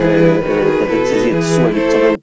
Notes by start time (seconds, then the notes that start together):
0.00 E3 E4 G#4 B4
0.41 D#3 F#4
0.64 G#4
0.87 B2 E4 A4
1.08 D#4
1.30 E3 E4 G#4
1.72 A3 A4 C5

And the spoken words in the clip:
te decyzje TSUE lipcowe